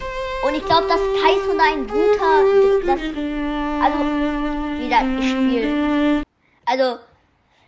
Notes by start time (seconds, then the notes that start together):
0.00 C5
0.61 G4
1.88 G#4
2.18 G4
2.82 F4
2.97 D#4
3.14 D4
4.97 C4
5.61 D4